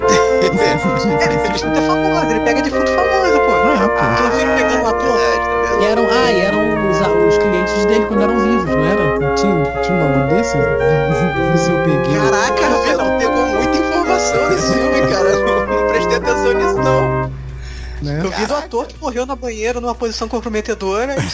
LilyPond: <<
  \new Staff \with { instrumentName = "trumpet" } { \time 4/4 \tempo 4 = 111 f''2. g''4~ | g''4 dis''4 f''4 d''4 | dis''4 d''2 dis''4~ | dis''8 cis''8 c''2 cis''4 |
dis''4 f''2. | g''2 gis''2 | g''2 f''4 dis''4 | d''4 c''4 b'4 c''4 | }
  \new Staff \with { instrumentName = "horn" } { \time 4/4 c''4 ais'2.~ | ais'4 c''2 ais'4~ | ais'8 a'8 ais'2. | gis'8 g'8 gis'2 fis'4 |
gis'2 cis''2~ | cis''4 c''2.~ | c''2 d''4 c''4 | b'4 c''8 gis'8 g'2 | }
  \new Staff \with { instrumentName = "trombone" } { \time 4/4 f'8 c'8 d'8 c'8 d'4 dis'4~ | dis'4 g'4 f'2 | dis'4 f'2 ais4 | dis'2. cis'4 |
c'4 cis'4 gis'4 ais'4~ | ais'8 gis'8 g'2 f'4 | dis'8 f'8 g'4 gis'8 g'4.~ | g'8 f'8 dis'4 d'8 dis'16 f'16 dis'4 | }
  \new Staff \with { instrumentName = "tuba" } { \time 4/4 a4 ais2 dis4 | dis'8 d'8 c'8 ais8 a4 ais4 | c'4 ais4. gis8 g8 f8 | dis4 gis2 ais4 |
c'4 cis'4. c'8 ais8 a16 gis16 | ais4 e4 f8 g8 gis8 ais8 | c'8 d'8 dis'4 b4 c'4 | g4 gis8 f8 g4 c4 | }
>>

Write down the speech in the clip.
É, defunto é famoso, ele pega defunto famoso, pô. É, pô. Inclusive, pegando um é ator. verdade, tá vendo? E eram, ah, e eram os, os clientes dele quando eram vivos, não era? Não tinha, tinha um bagulho desse? Não sei se eu peguei. Caraca, Eu vi, não. tu pegou muita informação nesse filme, cara. Não, não prestei atenção nisso, não. né? Eu vi do ator que morreu na banheira numa posição comprometedora.